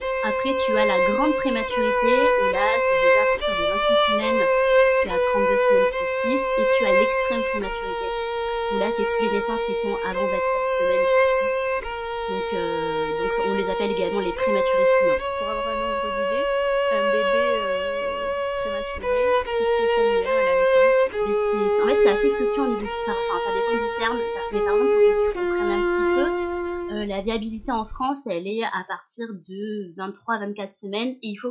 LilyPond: \new Staff \with { instrumentName = "violin" } { \time 4/4 \tempo 4 = 71 c''2 b'4 c''4 | d''4 c''4 b'4 c''4~ | c''4 ais'2. | c''2 ais'2~ |
ais'4 c''4 cis''2~ | cis''2~ cis''8 b'8 ais'4 | c''4 gis'2 ais'4~ | ais'4 gis'4 f'2 | }